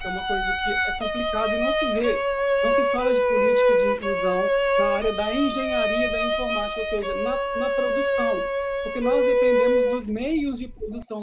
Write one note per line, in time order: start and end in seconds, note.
0.00 1.00 F#5
1.00 2.00 D#5
2.03 2.98 C#5
2.98 3.98 B4
4.02 5.00 C#5
5.00 7.00 D#5
7.01 9.01 C#5
9.01 10.01 B4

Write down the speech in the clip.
que é uma coisa que é complicada e não se vê. Não se fala de política de inclusão na área da engenharia da informática, ou seja, na, na produção, porque nós dependemos dos meios de produção